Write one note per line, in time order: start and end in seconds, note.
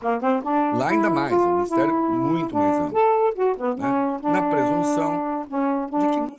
0.02 0.21 A#3
0.21 0.42 C4
0.42 0.84 D4
0.85 1.27 E4
1.27 1.67 F4
1.67 2.50 E4
2.50 2.92 D4
2.92 3.34 A4
3.35 3.55 F#4
3.57 3.78 B3
3.78 4.20 C#4
4.20 5.46 D4
5.47 5.89 C#4
5.89 6.29 D4